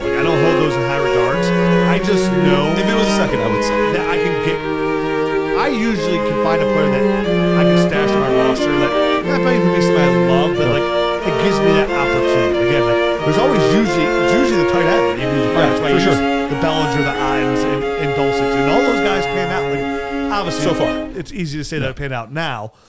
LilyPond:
<<
  \new Staff \with { instrumentName = "violin" } { \time 4/4 \tempo 4 = 91 cis''1 | dis''4 b'4 ais'2~ | ais'4 c''2 d''4 | dis''4 d''4 c''2 |
d''4 dis''4 f''8 dis''8 d''4 | dis''4 f''4 cis''4 dis''4 | f''4 fis''2 f''4~ | f''2. dis''4 | }
  \new Staff \with { instrumentName = "violin" } { \time 4/4 gis'4 ais'4 b'4 ais'4~ | ais'4. gis'4. g'4~ | g'4 gis'2. | g'4 f'8 g'8 a'2 |
ais'2 c''4 ais'4~ | ais'4 c''4 ais'4 gis'4~ | gis'4 ais'4 gis'2~ | gis'1 | }
  \new Staff \with { instrumentName = "viola" } { \time 4/4 f'4. fis'8 gis'4 fis'8 f'8 | dis'1~ | dis'2. f'4 | ais8 c'8 d'8 dis'8 f'2~ |
f'4 g'4 f'2 | g'4 f'2 dis'4 | cis'2 dis'4 cis'4~ | cis'2. dis'4 | }
  \new Staff \with { instrumentName = "cello" } { \time 4/4 cis'8 c'8 ais4 f4 fis4 | g4 gis4 dis2~ | dis4 gis4 g4 f4 | g8 a8 ais4 f2 |
ais4 a8 g8 a4 ais4 | dis4 a4 ais4 c'4 | cis'4 ais4 c'4 cis'4~ | cis'4 cis4 cis'4 c'4 | }
>>